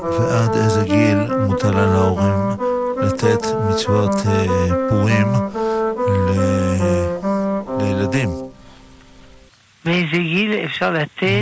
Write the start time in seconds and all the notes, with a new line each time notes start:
0.00 E3
0.44 A3
0.86 D4
1.28 C4
1.48 B3
1.60 C4
1.70 A3
2.15 G3
2.57 B3
2.95 C4
3.21 A#3
3.40 A3
3.84 B3
4.04 G3
4.24 A3
4.46 B3
4.67 C4
5.07 G3
5.53 A3
5.95 B3
6.35 C4
6.78 F3
7.21 G3
7.65 C3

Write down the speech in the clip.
ועד איזה גיל מוטל על ההורים לתת מצוות אה, פורים ל... לילדים? מאיזה גיל אפשר לתת?